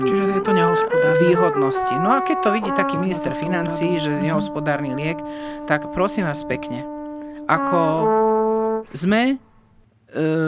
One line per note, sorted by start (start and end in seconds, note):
0.00 0.43 G4
0.45 0.88 A4
0.90 1.33 B4
1.34 1.54 A4
1.54 1.74 G4
1.74 2.61 F#4
2.65 3.07 C#4
3.07 7.52 D4
7.52 7.96 C#4
7.97 8.84 A3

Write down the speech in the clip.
Čiže je to nehospodárne. výhodnosti. No a keď to vidí taký minister financí, že Mhm. nehospodárny liek, tak prosím vás pekne, ako sme e,